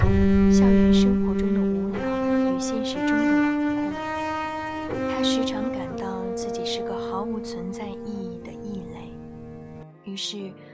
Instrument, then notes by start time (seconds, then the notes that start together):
double bass
0.00 G3
1.97 C4
2.95 D4
3.91 D#4
4.92 C4
5.90 A#3